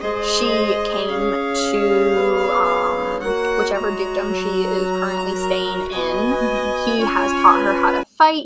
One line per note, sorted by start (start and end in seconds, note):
0.00 1.08 G#3
0.00 3.22 G#4
0.00 1.07 C5
0.00 1.07 D#5
1.07 2.14 C#4
1.07 5.35 C#5
1.07 3.19 F5
2.14 3.21 B3
3.19 3.73 A#3
3.19 6.97 F#4
3.19 3.73 F#5
3.73 4.27 G#3
3.73 5.88 A#5
4.27 5.88 F#3
5.35 5.88 A#4
5.91 6.97 B3
5.91 6.98 D#5
5.91 8.03 G#5
6.97 8.03 C#4
6.97 8.03 F4
6.97 7.52 C#5
7.52 8.03 B4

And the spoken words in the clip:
she came to um whichever dukedom she is currently staying in. Mhm. He has taught her how to fight.